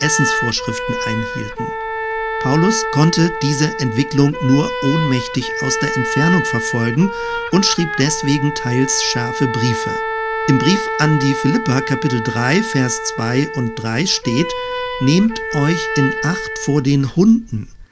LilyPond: \new Staff \with { instrumentName = "oboe" } { \time 4/4 \tempo 4 = 114 a'4 b'2 a'4~ | a'1~ | a'16 b'2 a'4.~ a'16~ | a'4~ a'16 ais'4 a'8 gis'8 a'8.~ |
a'1~ | a'1~ | a'2. b'4~ | b'4 a'2. | }